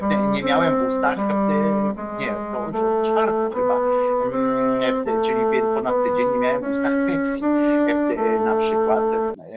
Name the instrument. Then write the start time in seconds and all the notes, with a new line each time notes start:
bassoon
0.00 G3
0.40 C4
1.15 G3
1.96 G#3
2.71 A3
3.53 B3
4.30 C4
5.05 A3
5.85 B3
6.60 C#4
7.40 D4
8.16 A3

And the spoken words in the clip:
nie miałem w ustach, nie, to już od czwartku chyba, mm, czyli więc ponad tydzień nie miałem w ustach Pepsi na przykład,